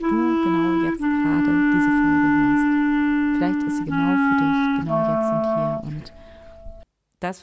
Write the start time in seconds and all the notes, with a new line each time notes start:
0.00 E4
0.98 D4
3.87 C#4
4.86 A3